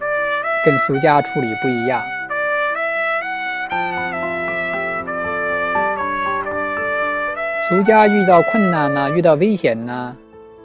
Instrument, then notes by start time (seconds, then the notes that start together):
trumpet
0.00 D5
0.43 E5
0.93 F#5
2.29 D5
2.75 E5
3.21 F#5
3.69 G5
3.92 F#5
4.12 E5
5.06 D5
5.96 C#5
6.44 D5
7.35 E5
7.84 F#5
8.30 E5
8.75 D5